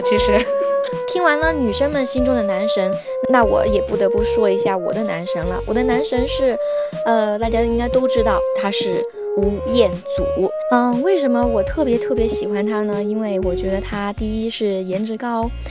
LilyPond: \new Staff \with { instrumentName = "horn" } { \time 4/4 \tempo 4 = 138 b'4 cis''4 b'2~ | b'8 cis''8 d''2 c''4~ | c''4 ais'2 dis''8 d''8 | c''8 ais'8 a'4 ais'8 c''8 d''4 |
dis''4 ais'4 c''2 | ais'4 gis'4 c''4 cis''4 | dis''4 cis''2 gis'4~ | gis'2~ gis'8 fis'4. | }